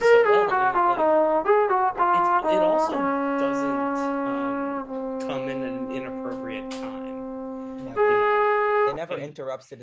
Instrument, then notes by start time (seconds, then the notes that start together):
trombone
0.00 A#4
0.24 G#4
0.50 F#4
0.74 F4
0.97 D#4
1.45 G#4
1.69 F#4
1.98 F4
2.43 D#4
2.93 C#4
4.85 C4
7.96 G#4